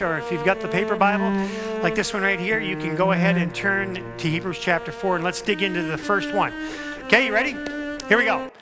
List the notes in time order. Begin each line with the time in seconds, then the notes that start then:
0.02 A#3
0.52 A3
1.00 G3
1.48 A3
2.00 A#3
2.52 D#3
3.00 F3
3.48 A#2
4.46 A#3
5.49 D#4
6.01 D4
6.48 D#4
6.74 D4
7.00 C4
7.51 D4
8.00 C4